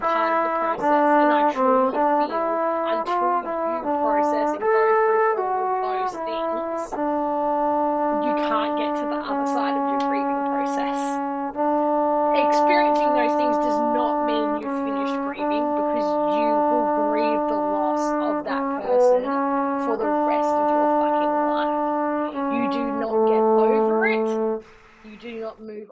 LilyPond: \new Staff \with { instrumentName = "trombone" } { \time 4/4 \tempo 4 = 78 e'4 d'4 c'8 d'8 e'4 | f'8 e'8 d'4 a'4 fis'4 | e'4 d'2. | cis'2. d'4~ |
d'2. cis'4 | d'1 | cis'8 b8 cis'4 d'2~ | d'4 cis'4 a2 | }